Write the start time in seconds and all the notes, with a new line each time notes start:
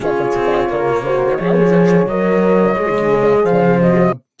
0.00 C#4 F4 G#4 C#5
0.34 C4
0.69 A#3 A#4
1.03 F#4 C5
1.38 F3 G#4 C#5
2.06 F#3 A#4 D#5
2.76 G#3 G#4
3.43 F3 C5 F5
3.80 F#4 D#5